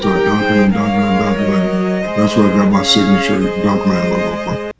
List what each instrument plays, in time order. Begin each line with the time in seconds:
0.00 cello D#4, viola G4, violin A#4 G5
0.36 viola G#4, violin C5
0.69 cello A#3, viola A#4, violin C#5 F5
1.00 cello G#3
1.37 cello F#3, violin D#5
2.01 cello G#3, viola G#4, violin C5
2.71 cello C#4, violin C#5 F5
3.39 cello G#3, violin C5 D#5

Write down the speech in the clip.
start dunking and dunking and dunking, and that's where I got my signature Dunkman logo from.